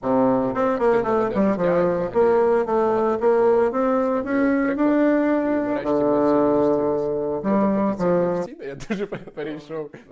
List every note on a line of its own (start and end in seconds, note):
0.02 0.54 C3
0.54 0.78 C4
0.78 1.03 A#3
1.03 1.29 A3
1.34 1.56 G3
1.56 2.09 F3
2.13 2.65 A#3
2.65 3.18 A3
3.20 3.71 A#3
3.71 4.24 C4
4.24 4.75 C#4
4.75 5.82 D4
5.83 7.42 D3
7.42 7.95 G3
7.98 8.46 F3